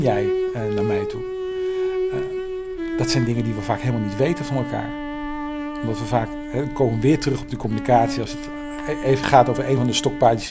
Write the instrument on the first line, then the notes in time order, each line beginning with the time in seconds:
viola
0.00 F#4
0.57 G#4
1.12 F#4
2.77 E4
3.33 D4
7.69 C#4
8.26 D4